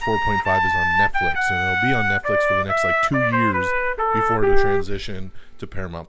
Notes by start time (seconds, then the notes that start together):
0.00 A#5
0.45 A5
1.13 G5
1.35 F#5
2.23 D5
2.68 E5
3.13 D5
3.32 C5
3.53 B4
3.98 A4
4.42 G4